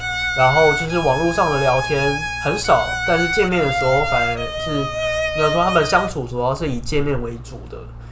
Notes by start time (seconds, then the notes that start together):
0.00 F#5
0.89 G#5
2.63 F#5
3.51 F5
4.36 D#5